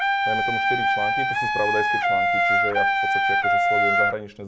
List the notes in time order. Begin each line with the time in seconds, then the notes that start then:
0.00 G5
1.34 G#5
2.02 F5
2.74 G5
3.43 F5